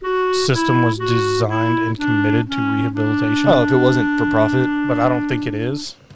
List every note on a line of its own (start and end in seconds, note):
0.01 0.50 F#4
0.52 0.96 E4
0.96 1.45 F#4
1.47 1.96 E4
1.96 2.45 D4
2.46 2.92 C#4
2.92 5.85 D4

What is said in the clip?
system was designed and committed to rehabilitation. oh if it wasn't for profit But I don't think it is.